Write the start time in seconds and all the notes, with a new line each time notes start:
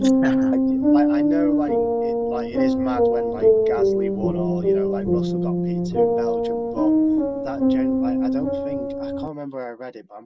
0.00 C4
0.82 D4
1.67 A#3
2.54 C4
2.95 A#3
3.40 A3
3.77 G3
4.22 F3
4.62 G3
5.06 F3
5.94 A#3
6.76 D#4
7.17 C#4
7.59 C4
8.43 C#4